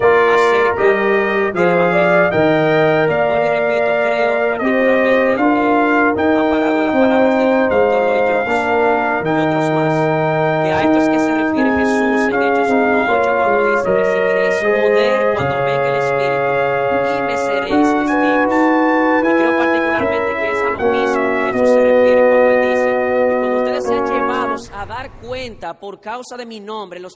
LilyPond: <<
  \new Staff \with { instrumentName = "trumpet" } { \time 4/4 \tempo 4 = 78 d''4 dis''4 f''4 g''4 | f''2 dis''4 f''4 | g''2 f''2 | g''2. gis''4 |
f''2 dis''2 | f''2. fis''8 gis''8 | a''4 gis''4 e''4 fis''8 e''8 | dis''2. cis''4 | }
  \new Staff \with { instrumentName = "horn" } { \time 4/4 ais'2 c''8 d''8 dis''4 | d''2 c''4 ais'4~ | ais'4 c''2 ais'4~ | ais'2. gis'4~ |
gis'4 cis''2 c''4 | cis''2. a'8 b'8~ | b'2 ais'8 gis'8 fis'4~ | fis'1 | }
  \new Staff \with { instrumentName = "trombone" } { \time 4/4 f'4 g'4 gis'4 ais'4~ | ais'2 g'4 f'4 | dis'2. d'4 | dis'1 |
cis'8 dis'8 f'4 ais'4 gis'4~ | gis'2. fis'4~ | fis'4 e'2 cis'4 | b2. cis'4 | }
  \new Staff \with { instrumentName = "tuba" } { \time 4/4 ais4 g4 f4 dis4 | ais2 c'4 d'4 | dis'4 c'4 gis4 ais4 | dis2 dis'4 c'4 |
cis'8 c'8 ais8 gis8 fis4 gis4 | cis2 cis'4 d'4 | dis'4 e'4 cis'4 ais4 | b2. ais4 | }
>>